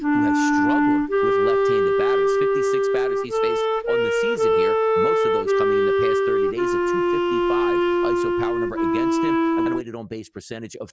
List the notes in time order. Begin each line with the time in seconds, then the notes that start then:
0.00 D4
1.08 G4
3.27 A4
3.83 A#4
4.37 A4
5.44 G4
6.54 F4
8.73 E4